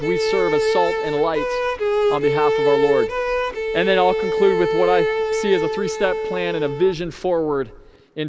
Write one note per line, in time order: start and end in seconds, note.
0.00 1.31 A4
1.34 1.78 B4
1.78 2.21 G#4
2.21 3.09 A4
3.09 3.53 B4
3.54 6.94 A4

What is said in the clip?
we serve as salt and light on behalf of our Lord. And then I'll conclude with what I see as a three step plan and a vision forward in